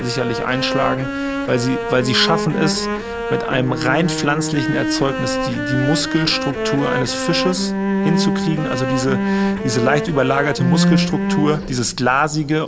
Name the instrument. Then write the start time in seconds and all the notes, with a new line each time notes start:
cello
0.00 A#3
0.49 C4
1.00 C#4
1.49 A#3
2.00 G#3
2.50 G3
2.75 G#3
3.00 A#3
3.53 D#3
4.53 D#4
5.03 C4
5.55 D4
6.03 D#4
6.29 C4
6.53 A3
6.78 B3
7.06 C4
7.55 G3
8.56 C4
9.07 G3
9.58 A3
10.09 A#3
10.58 F3
11.10 G3